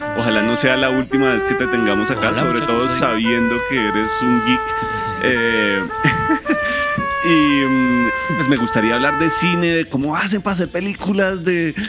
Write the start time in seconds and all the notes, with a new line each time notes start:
0.00 D4
1.10 G4
1.61 F#4
2.15 E4
3.24 B4
3.75 A4
5.34 A#4
5.88 A4
6.44 D5
6.97 C#5
7.48 C5
8.56 A4